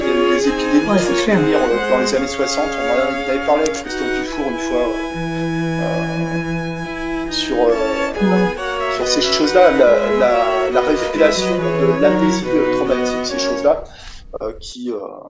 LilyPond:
<<
  \new Staff \with { instrumentName = "violin" } { \time 4/4 \tempo 4 = 140 cis''4 gis''2 fis''4~ | fis''4 f''2.~ | f''4 fis''4 gis''2~ | gis''1~ |
gis''2 a''4 gis''4 | fis''8 e''8 dis''8 e''8 fis''4 e''4~ | e''4 dis''4 e''8 dis''8 cis''4~ | cis''4 b'4 dis''4 cis''4 | }
  \new Staff \with { instrumentName = "violin" } { \time 4/4 gis'2 dis''8 cis''8 gis'4 | c''4 cis''2.~ | cis''4 b'2.~ | b'1~ |
b'2 cis''4 gis'4 | cis''4 b'2. | cis''4 b'2. | ais'4 fis'2. | }
  \new Staff \with { instrumentName = "viola" } { \time 4/4 f'4 dis'4 f'4 dis'4 | gis'1~ | gis'4 fis'4 e'2~ | e'1~ |
e'1 | fis'2~ fis'8 gis'16 a'16 gis'4 | fis'2 e'8 fis'8 gis'4 | fis'8 e'8 dis'4 b4 cis'4 | }
  \new Staff \with { instrumentName = "cello" } { \time 4/4 cis'4 c'4 ais4 c'4 | gis4 cis'2.~ | cis'4 dis'4 e'2 | e1 |
e'4 dis'4 cis'4 b4 | ais4 b8 cis'8 dis'4 gis4 | ais4 b8 ais8 gis8 fis8 e4 | fis4 b,4 b4 ais4 | }
>>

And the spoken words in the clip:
Il y a eu des épidémies ouais, de faux clair. souvenirs euh, dans les années 60. On en avait parlé avec Christophe Dufour une fois euh, sur, euh, sur ces choses-là, la, la, la révélation de l'amnésie traumatique, ces choses-là, euh, qui,